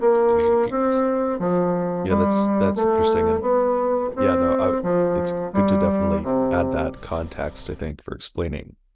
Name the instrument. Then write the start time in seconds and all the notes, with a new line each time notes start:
bassoon
0.00 A#3
0.70 C4
1.39 F3
2.08 G3
2.75 A3
3.41 B3
4.15 C4
4.82 F3
5.52 G3
6.22 C3